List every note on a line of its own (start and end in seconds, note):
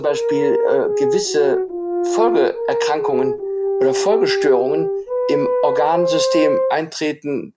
0.00 0.81 A#4
0.81 1.23 G#4
1.25 1.67 F#4
1.68 2.52 F4
2.53 2.95 A#4
2.95 3.37 G#4
3.38 5.06 G4
5.06 5.90 B4
5.90 6.75 C5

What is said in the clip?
Beispiel äh, gewisse Folgeerkrankungen oder Folgestörungen im Organsystem eintreten,